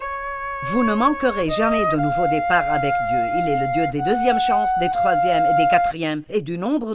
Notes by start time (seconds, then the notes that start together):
0.00 C#5
1.47 D#5
1.96 F5
3.96 F#5
4.93 F5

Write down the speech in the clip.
Vous ne manquerez jamais de nouveau départ avec Dieu. Il est le Dieu des deuxièmes chances, des troisièmes et des quatrièmes, et du nombre